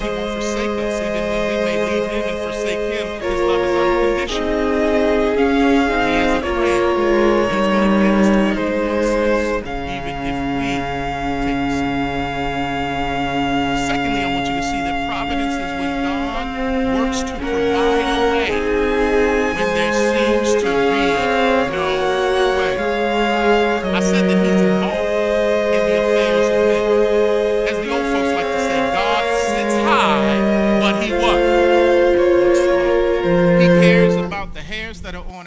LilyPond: <<
  \new Staff \with { instrumentName = "violin" } { \time 4/4 \tempo 4 = 56 dis''2. cis''4 | dis''4 f''4 cis''2 | c''4 f''2.~ | f''1~ |
f''16 fis''4 gis''2 f''8.~ | f''16 fis''4 f''4 dis''4.~ dis''16~ | dis''2 f''2 | dis''4 f''4 cis''4 c''4 | }
  \new Staff \with { instrumentName = "violin" } { \time 4/4 c''2. ais'4 | gis'2 ais'2 | gis'1~ | gis'1~ |
gis'16 ais'4 gis'4 c''4 cis''8.~ | cis''2.~ cis''16 c''8.~ | c''2 cis''2~ | cis''4 c''4. ais'4 a'8 | }
  \new Staff \with { instrumentName = "viola" } { \time 4/4 gis'2. f'4 | dis'4 cis'8 dis'8 f'4 dis'4~ | dis'4 cis'2.~ | cis'2.~ cis'16 c'8.~ |
c'16 cis'4 dis'4 gis'4.~ gis'16~ | gis'16 fis'4 gis'4 ais'4 gis'8.~ | gis'2. ais'4~ | ais'4 f'2. | }
  \new Staff \with { instrumentName = "cello" } { \time 4/4 gis2. ais4 | c'4 cis'8 c'8 ais8 gis8 g4 | gis4 cis2.~ | cis2~ cis16 cis'4 c'8.~ |
c'16 ais4 c'4 gis4 cis'8 c'16~ | c'16 ais4 gis4 fis4 gis8.~ | gis2 cis'8 c'8 ais8 gis8 | g4 a4 ais4 f4 | }
>>